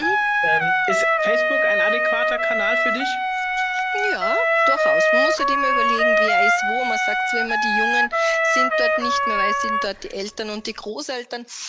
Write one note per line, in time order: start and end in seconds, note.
0.00 0.60 G#5
0.60 0.89 F#5
0.89 1.18 E5
1.18 2.38 D#5
2.38 2.98 E5
2.99 4.19 F#5
4.20 4.76 E5
4.76 5.36 D#5
5.38 5.98 C#5
5.98 6.28 D#5
6.28 6.57 F5
6.57 7.47 F#5
7.48 8.08 G#5
8.11 8.70 E5
8.70 9.00 D#5
9.00 9.90 C#5